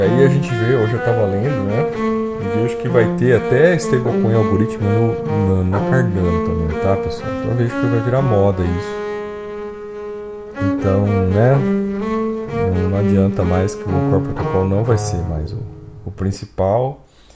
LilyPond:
\new Staff \with { instrumentName = "double bass" } { \time 4/4 \tempo 4 = 125 f4 f'4 b4 c'8 ais8 | a4 ais4 f4 ais4 | a8 g8 a4 ais4 dis4 | f4 a4 ais4 c'4 |
cis'4 fis4 gis2~ | gis2 cis'8 c'8 ais8 gis8 | g4 a4 ais8 gis8 g4 | gis4 cis4 dis4 gis,4 | }